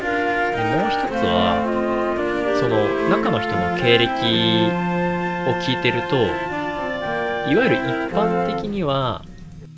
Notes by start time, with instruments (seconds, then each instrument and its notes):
0.00 double bass D4, cello F4, clarinet A#4, flute F5
0.53 cello D#4, double bass D#4, flute G5
0.81 cello D4
1.08 double bass A3, cello C4, clarinet C5, flute F5
1.36 clarinet D5
1.64 clarinet F4, flute D#5
2.15 double bass A#3, cello D4, flute D5
2.44 clarinet G4
2.70 cello E4, flute C5
2.97 double bass A3
3.23 cello F4, clarinet A4, flute F5
3.53 double bass F3
3.79 double bass C4, clarinet C5, flute G5
4.06 cello E4
4.30 double bass F3, cello F4, flute A5
5.95 double bass F4
6.23 double bass E4
6.49 double bass D4, clarinet D5
6.76 double bass C4
7.00 double bass A#3, flute G5
7.54 double bass C4, cello E4, clarinet C5
7.83 clarinet A#4
8.11 double bass F3, cello C4, clarinet A4, flute F5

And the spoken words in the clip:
でもう一つはその中の人の経歴を聞いてるといわゆる一般的には